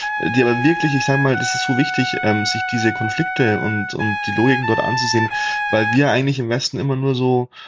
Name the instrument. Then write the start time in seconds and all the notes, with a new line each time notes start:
trumpet
0.00 G#5
1.32 F#5
3.98 G#5
4.62 A5
5.30 G#5